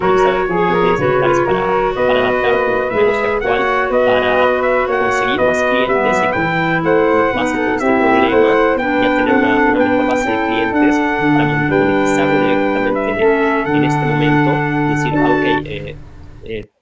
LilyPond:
<<
  \new Staff \with { instrumentName = "trumpet" } { \time 4/4 \tempo 4 = 123 cis''1 | dis''2 e''4 fis''4 | dis''4. e''8 fis''4 dis''4 | e''4 g''4 fis''2 |
e''4 fis''4 g''4 fis''4 | g''2 fis''2 | g''2~ g''8 e''4. | fis''2. a''4 | }
  \new Staff \with { instrumentName = "flute" } { \time 4/4 ais'4 gis'8 ais'8 b'4 ais'4 | b'2. cis''4 | b'2 cis''4 b'4~ | b'2 c''4 b'8 a'8 |
g'4 c''4 b'4 a'4 | b'4 a'2. | b'2. a'4~ | a'1 | }
  \new Staff \with { instrumentName = "clarinet" } { \time 4/4 fis'4 gis'4 fis'8 f'8 fis'4~ | fis'2 gis'4 fis'4~ | fis'1 | b4 e'2 dis'4 |
e'2 d'2~ | d'4 e'4 d'2~ | d'2. cis'4 | d'2. fis'4 | }
  \new Staff \with { instrumentName = "tuba" } { \time 4/4 fis4 f4 cis4 fis4 | b4 ais4 gis4 ais4 | b2 ais4 b4 | g8 fis8 e4 a4 b4 |
c'4 a4 b4 c'4 | b4 cis'4 d'4 d4 | g2. a4 | d2. d'4 | }
>>